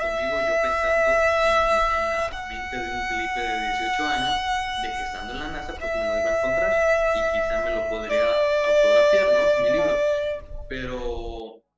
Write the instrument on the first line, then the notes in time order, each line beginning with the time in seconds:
violin
0.00 E5
2.31 F#5
5.80 E5
8.09 D5